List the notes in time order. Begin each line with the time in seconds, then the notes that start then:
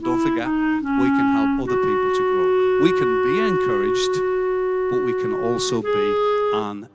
0.00 E4
0.41 D#4
0.81 C#4
1.63 F#4
5.81 G#4